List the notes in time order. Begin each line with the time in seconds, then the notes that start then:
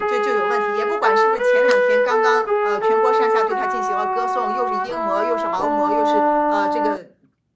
0.00 G#4
1.02 A4
1.38 B4
2.09 A4
2.46 G#4
2.81 A4
3.50 F#4
4.90 E4
5.61 D4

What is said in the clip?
就就有问题，也不管是不是前两天刚刚呃全国上下对他进行了歌颂，又是英模又是劳模又是呃这个